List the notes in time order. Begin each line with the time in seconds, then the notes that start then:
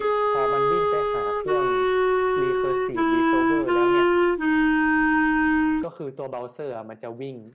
0.00 G#4
1.45 F#4
2.94 E4
3.65 F4
4.37 D#4